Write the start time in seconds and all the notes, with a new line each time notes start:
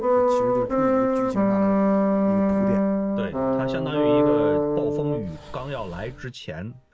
0.00 B3
0.68 C4
1.34 G3
3.31 C3
3.91 D3